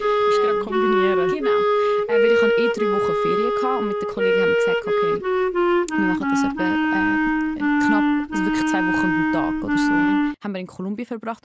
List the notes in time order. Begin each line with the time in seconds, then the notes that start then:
0.00 G#4
0.68 F#4
1.39 G#4
2.07 A#4
2.76 G#4
4.16 A#4
4.83 G#4
5.20 F#4
5.51 F4
5.86 D#4
6.18 C#4
6.54 D#4
7.57 D4
8.29 D#4
9.64 D4